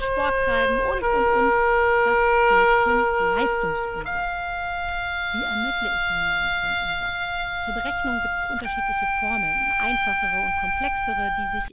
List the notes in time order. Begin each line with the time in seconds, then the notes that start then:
0.00 C5
1.02 A#4
4.04 F5
8.63 G5